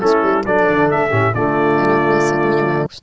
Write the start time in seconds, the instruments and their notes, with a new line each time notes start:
0.00 tuba A3, trombone C#4, horn E4, trumpet A4
0.22 tuba G3
0.44 tuba F#3, trombone D4, horn A4, trumpet D5
0.68 tuba D3
0.90 tuba A3, trumpet E5
1.09 tuba A2, trombone C#4, horn G4
1.34 tuba D3, trombone A3, horn F4, trumpet D5